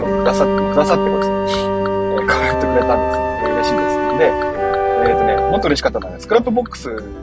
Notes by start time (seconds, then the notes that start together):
0.00 G3 G4 D5 A#5
2.26 C4 D#5 A5
3.39 D4 F#4 D5
4.55 B3 G4 G5